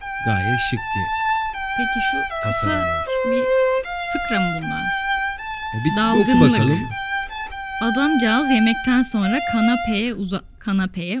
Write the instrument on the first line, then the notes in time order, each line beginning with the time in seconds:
violin
0.00 G5
0.76 A5
1.53 G5
2.30 E5
3.06 C5
3.84 F5
4.61 G5
5.37 A5
6.90 G5
7.29 A5
7.51 G5
9.22 F5